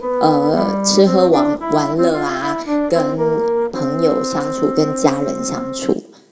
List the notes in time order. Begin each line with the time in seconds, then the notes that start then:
0.00 B3
0.54 G3
1.04 C4
1.31 D4
1.60 E4
1.97 C4
2.13 F4
2.40 E4
2.66 D4
2.93 C4
3.17 A#3
3.72 C4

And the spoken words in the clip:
呃，吃喝玩玩乐啊，跟朋友相处，跟家人相处。